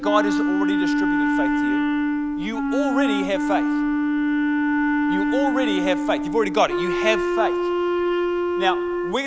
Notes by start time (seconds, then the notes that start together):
0.00 D4
2.50 C#4
3.31 D4
6.67 F4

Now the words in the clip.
God has already distributed faith to you? You already have faith. You already have faith. You've already got it. You have faith. Now, we're